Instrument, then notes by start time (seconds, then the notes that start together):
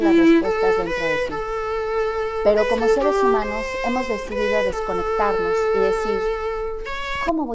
viola
0.00 E4
0.43 A4
0.86 B4
1.30 A4
2.57 B4
2.79 A4
3.00 G4
3.41 C5
4.31 B4
4.72 A4
6.85 C#5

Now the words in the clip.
las respuestas dentro de ti. Pero como seres humanos hemos decidido desconectarnos y decir, ¿cómo